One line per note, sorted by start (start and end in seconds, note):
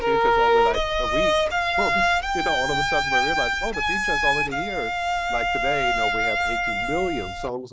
0.00 0.73 A#4
0.73 1.48 D#5
1.50 2.22 F5
2.22 3.72 G5
3.73 4.48 G#5
4.51 7.49 F5